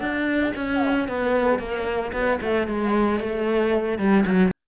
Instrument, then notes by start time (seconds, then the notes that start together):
cello
0.00 D4
0.55 C#4
1.08 B3
1.58 A#3
2.12 B3
2.41 A3
2.67 G#3
3.19 A3
3.98 G3
4.25 F#3